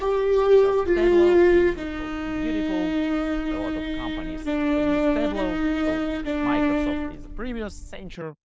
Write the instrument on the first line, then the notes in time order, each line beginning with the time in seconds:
viola
0.00 G4
0.86 F4
1.76 D#4
4.45 D4
5.34 D#4
6.24 D4